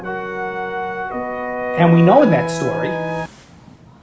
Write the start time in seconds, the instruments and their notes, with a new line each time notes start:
0.00 tuba F#3, trombone F#4, horn A#4, trumpet F#5
1.09 tuba B3, horn B4, trumpet D#5
2.19 tuba E3, trombone E4, trumpet G#5
2.74 trombone D#4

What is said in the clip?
And we know in that story